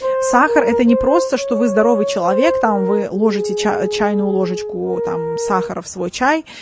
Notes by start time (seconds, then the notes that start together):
0.00 C5
0.45 A#4
0.87 C5
1.34 C#5
2.20 C5
2.64 A#4
3.10 G#4
4.82 A#4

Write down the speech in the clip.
Сахар это не просто, что вы здоровый человек, там вы ложите ча- чайную ложечку там сахара в свой чай.